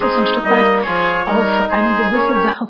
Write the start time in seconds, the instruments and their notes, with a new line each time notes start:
0.00 bassoon G#3, trombone C4, oboe D#4, trumpet G#4
0.43 bassoon G3, trombone A#3, trumpet D#5
0.81 trombone F4, oboe G#4, trumpet C#5
0.87 bassoon F3
1.26 bassoon G3, trombone D#4, oboe A#4
1.69 bassoon G#3, oboe G#4, trumpet C5
2.11 bassoon A#3, trombone C#4, trumpet C#5
2.34 oboe G4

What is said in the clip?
sich so ein Stück weit auf eine gewisse Sache